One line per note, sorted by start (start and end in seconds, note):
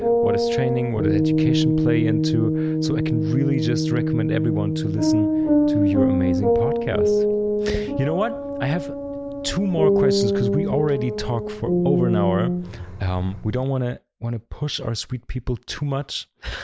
0.00 0.95 A#3
0.96 4.97 D#3
4.97 5.45 D#4
5.45 5.93 D4
5.94 6.42 C4
6.42 6.90 A#3
6.92 7.87 G#3
7.87 9.76 C#4
9.76 10.69 G3
10.69 11.65 G#3
11.65 12.60 F3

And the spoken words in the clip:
What is training? What does education play into? So I can really just recommend everyone to listen to your amazing podcast. You know what? I have two more questions because we already talked for over an hour. Um, we don't want to want to push our sweet people too much.